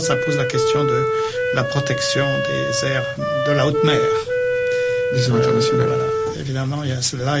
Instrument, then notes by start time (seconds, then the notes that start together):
clarinet
0.00 B4
0.52 A4
1.32 B4
1.60 C#5
3.18 D5
3.71 A4
4.25 B4
5.31 A4